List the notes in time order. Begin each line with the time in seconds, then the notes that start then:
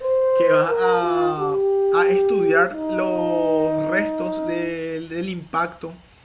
0.00 C5
0.67 A#4
1.01 F4
1.37 G4
2.70 D#4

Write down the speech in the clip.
que va a, a estudiar los restos del impacto